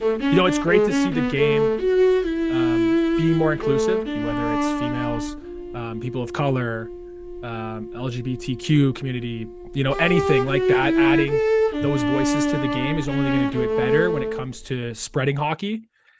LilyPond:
\new Staff \with { instrumentName = "viola" } { \time 4/4 \tempo 4 = 133 a8 cis'8 d'8 gis8 cis'8 b8 a4 | fis'4 e'2. | a4 d'2. | f'1~ |
f'1~ | f'2 g'4~ g'16 fis'8. | e'4 a'4 d'2~ | d'4 cis'4 a2 | }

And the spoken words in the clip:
you know, it's great to see the game um, being more inclusive, whether it's females, um, people of color, um, LGBTQ community, you know, anything like that, adding those voices to the game is only going to do it better when it comes to spreading hockey.